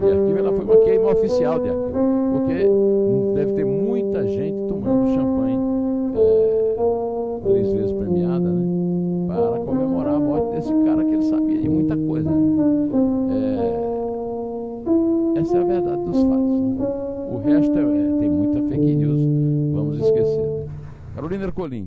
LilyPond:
\new Staff \with { instrumentName = "tuba" } { \time 4/4 \tempo 4 = 93 g4 a4 b4 c'4 | g2.~ g8 c'8~ | c'4. a4 ais4 g8~ | g8 f2 ais8 c'8 d'8 |
ais8 dis'4. dis4 dis'8 d'8 | c'4 ais2 e'4 | f'4 c'4 cis'4 d'4~ | d'4 d2 a4 | }